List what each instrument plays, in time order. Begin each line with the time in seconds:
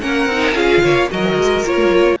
0.00 cello A#3, viola C#4, violin A#4 F#5
0.26 cello C4, viola D#4
0.53 cello C#4, viola F4, violin G#4 F5
0.82 cello A#3, violin C#5
1.09 cello F#3, viola F#4, violin A#4 D#5
1.36 cello G#3
1.65 cello A#3, viola F4, violin C#5